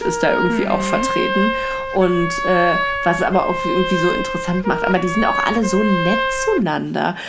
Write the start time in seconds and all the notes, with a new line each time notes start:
0.00 A#4
0.68 C5
1.99 C#5
3.31 C5
4.64 A#4
4.95 C#5
5.61 C5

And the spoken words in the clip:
ist da irgendwie mhm. auch vertreten. Und äh, was aber auch irgendwie so interessant macht. Aber die sind auch alle so nett zueinander.